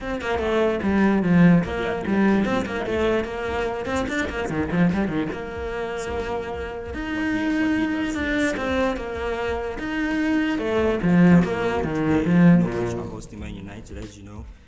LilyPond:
\new Staff \with { instrumentName = "cello" } { \time 4/4 \tempo 4 = 147 c'8 ais8 a4 g4 f4 | ais4 g4 c'8 ais8 a4 | ais4. c'8 d'8 ais8 dis8 f8 | g8 dis8 ais2.~ |
ais4 dis'2. | d'4 c'4 ais2 | dis'2 a4 f4 | ais4 dis4 f4 ais,4 | }